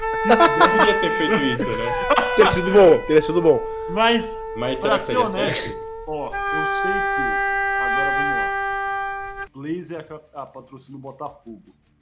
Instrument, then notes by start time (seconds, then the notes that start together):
oboe
0.00 A4
1.60 B4
3.17 A4
6.31 G4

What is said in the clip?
PixBet. Podia ter feito isso, né? Teria sido bom, teria sido bom. Mas, Mas pra ser honesto, ó, eu sei que. Agora vamos lá. Blaze é a, a patrocínio Botafogo.